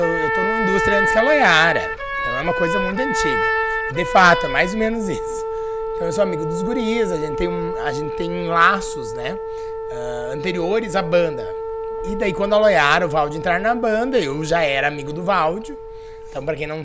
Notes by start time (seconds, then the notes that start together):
0.00 A4
1.99 C#5
2.44 B4
2.95 A4
3.95 B4
4.90 A4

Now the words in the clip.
eu, eu tô numa indústria antes que a Loiara. Então é uma coisa muito antiga. E de fato, é mais ou menos isso. Então eu sou amigo dos guris, a gente tem, um, a gente tem laços, né? ah, anteriores à banda. E daí quando a Loiara, o Valdio entrar na banda, eu já era amigo do Valdio. Então, pra quem não